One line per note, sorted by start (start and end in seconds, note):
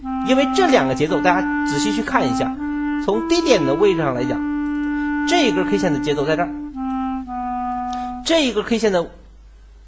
0.00 1.03 C4
1.04 2.06 D4
2.06 2.55 C4
2.55 3.07 D4
3.09 4.13 E4
4.13 6.71 D4
6.71 7.23 C4
7.23 8.27 B3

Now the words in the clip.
因为这两个节奏，大家仔细去看一下，从低点的位置上来讲，这一根 K 线的节奏在这儿，这一根 K 线的，